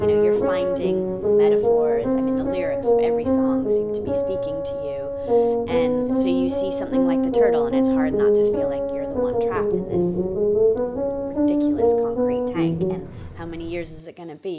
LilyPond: \new Staff \with { instrumentName = "tuba" } { \time 4/4 \tempo 4 = 148 gis4 cis'4 fis4 gis4 | ais4 c'4 cis'4 ais4 | c'4 gis4 cis'2~ | cis'4 ais4 b4 c'4 |
cis'4 c'4 ais4 c'4 | gis4 cis'4. b8 ais8 gis8 | fis8 f8 fis8 gis8 a8 b8 cis'4 | d'4 ais4 b4 e8 fis8 | }